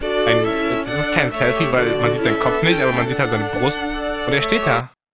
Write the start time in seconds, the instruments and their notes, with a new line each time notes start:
0.00 cello D4, viola F#4, violin A4 D5
0.43 cello C#4, viola E4, violin E5
0.84 cello D4, viola A4, violin D5 F#5
1.30 cello A3, violin C#5 E5
1.54 viola G4
1.75 cello D3, viola F#4, violin A4 D5
2.17 cello C#4, viola E4, violin E5
2.42 cello B3, viola D4
2.61 cello C#4, viola E4, violin G5
2.85 cello A3, viola C#4
3.06 cello D4, viola D4, violin F#5
3.92 viola A4, violin D5
4.37 cello A3, violin C#5 E5
4.60 viola G4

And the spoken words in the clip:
ein. äh, Das ist kein Selfie, weil man sieht seinen Kopf nicht, aber man sieht halt seine Brust. Und er steht da